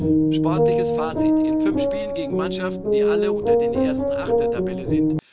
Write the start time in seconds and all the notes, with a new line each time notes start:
0.00 D#3
0.55 A#3
1.15 D#4
1.74 C#4
2.30 F#3
2.84 G#3
3.45 A#3
3.74 C4
3.98 C#4
4.28 A#3
4.56 F#3
4.87 D#3